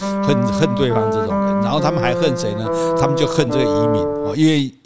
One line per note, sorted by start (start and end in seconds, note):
0.00 0.87 G3
0.87 1.27 A3
1.27 1.71 G3
1.76 2.62 F3
2.62 3.47 E3
3.47 4.34 D3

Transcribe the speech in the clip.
恨恨对方这种人，然后他们还恨谁呢？他们就恨这个移民哦，因为